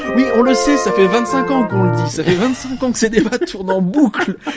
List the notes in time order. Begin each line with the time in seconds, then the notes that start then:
0.00 C4 G4 C5 D#5
0.24 A#3
0.44 A3 F4 F5
0.65 D#5
0.86 A#3 A#4 D5
1.25 F3 A4 C5
1.51 D#4
1.69 A#2 D4 F4 A#4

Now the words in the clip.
Oui, on le sait, ça fait 25 ans qu'on le dit, ça fait 25 ans que ces débats tournent en boucle,